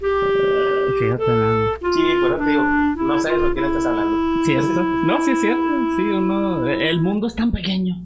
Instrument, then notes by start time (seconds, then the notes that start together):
clarinet
0.00 G4
1.17 A4
1.81 F4
2.36 D4
2.95 E4
3.26 F4
3.54 E4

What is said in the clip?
Uh, fíjate nada. Sí, por eso te digo, no sabes con quién estás hablando. ¿Cierto? no, sí es cierto. Sí, uno... El mundo es tan pequeño.